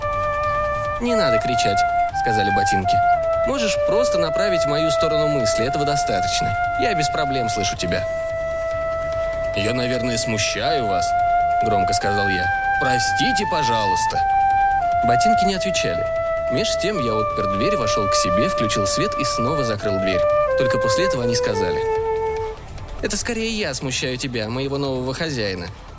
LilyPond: \new Staff \with { instrumentName = "flute" } { \time 4/4 \tempo 4 = 85 d''4. e''8 f''4 g''4 | f''8 e''8 d''4 e''2 | f''2. e''4~ | e''2. f''4~ |
f''4 g''2 a''4 | g''4 f''4 e''2 | d''1 | e''8 d''8 c''4 b'8 a'4. | }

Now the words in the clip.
«Не надо кричать»,— сказали ботинки. «Можешь просто направить в мою сторону мысли, этого достаточно. Я без проблем слышу тебя». «Я, наверное, смущаю вас»,— громко сказал я. «Простите, пожалуйста». Ботинки не отвечали. Меж тем я отпер дверь, вошел к себе, включил свет и снова закрыл дверь. Только после этого они сказали. «Это скорее я смущаю тебя, моего нового хозяина.